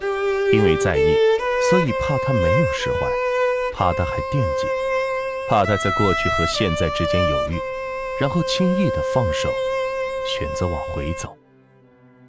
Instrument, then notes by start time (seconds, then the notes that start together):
violin
0.00 G4
0.93 A4
1.38 B4
1.87 C5
2.79 B4
3.77 C5
5.63 E5
6.54 D5
7.51 C5